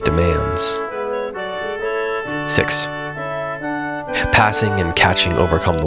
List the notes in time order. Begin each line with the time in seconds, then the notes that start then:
0.00 A3 C#4 E4 A4
0.88 G#3 B3 B4
1.11 C#5
1.33 F#3 F#4 A4 D5
1.61 G#3
1.78 A3 E4 C#5
2.24 D3 F#4 D5
3.14 C#4 E4 E5
3.59 D4 F#5
4.05 B3 B4 G5
4.49 A3 F#4 F#5
4.95 G3 B4 E5
5.43 C#4
5.65 B3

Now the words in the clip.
demands. 6. Passing and catching overcome the